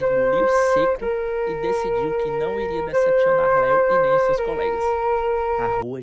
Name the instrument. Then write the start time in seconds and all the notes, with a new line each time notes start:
flute
0.00 C5
1.01 A#4
2.92 C5
4.37 A#4